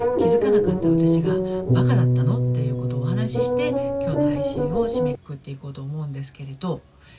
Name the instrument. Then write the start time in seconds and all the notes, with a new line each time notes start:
tuba
0.00 B3
0.20 A#3
0.40 G#3
0.65 F#3
0.81 E3
1.24 F#3
1.68 B2
3.34 B3
3.71 C#4
4.15 D4
4.34 C#4
4.57 B3
4.74 A#3
4.93 B3